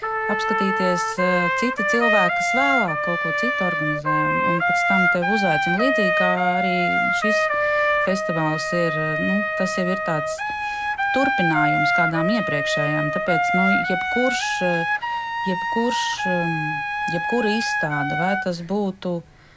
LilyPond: \new Staff \with { instrumentName = "trumpet" } { \time 4/4 \tempo 4 = 104 a'2 c''4 d''8 dis''8 | f''4 d''2 c''4 | f''4 g''4 dis''4 f''4~ | f''8 dis''8 d''4 dis''2~ |
dis''2 gis''4 g''4 | f''4 dis''2 f''4 | fis''4 gis''4 ais''2 | gis''2. fis''4 | }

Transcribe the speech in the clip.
apskatīties uh, citi cilvēki, kas vēlāk kaut ko citu organizē, un, un pēc tam tevi uzaicina līdzīgi kā arī šis festivāls ir. Nu, tas jau ir tāds turpinājums kādām iepriekšējām, tāpēc nu, jebkurš, jebkurš, jebkura izstāde, vai tas būtu